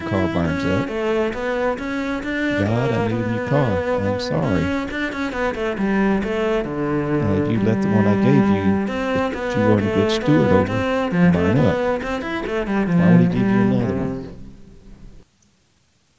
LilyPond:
\new Staff \with { instrumentName = "cello" } { \time 4/4 \tempo 4 = 135 e'4 cis'4 a4 b4 | cis'4 d'4 ais4 b4~ | b2 cis'4 d'8 cis'8 | b8 a8 g4 a4 d4~ |
d4 g2. | c'4 b4 a4 b4 | c'4 f8 a8 b4 c'8 e'8 | a8 g8 f4 g4 c4 | }